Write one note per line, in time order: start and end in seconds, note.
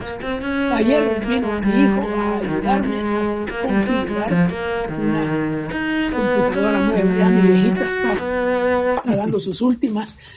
0.00 0.20 A#3
0.22 0.42 C4
0.42 0.81 C#4
0.81 1.22 A3
1.23 1.42 A#3
1.42 1.63 G#3
1.63 2.01 G3
2.01 2.42 G#3
2.46 2.62 D#3
2.62 2.83 G3
2.86 3.47 G#3
3.50 3.68 A#3
3.68 3.86 G3
3.86 4.06 C4
4.07 4.28 G#3
4.30 4.49 F3
4.49 4.88 A#3
4.88 5.70 D#3
5.71 6.12 D#4
6.12 6.52 B3
6.54 6.94 C#4
6.94 7.75 F#3
7.76 8.16 F#4
8.18 8.99 B3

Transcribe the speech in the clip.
Ayer vino mi hijo a ayudarme a configurar una computadora nueva. Ya mi viejita está, dando sus últimas,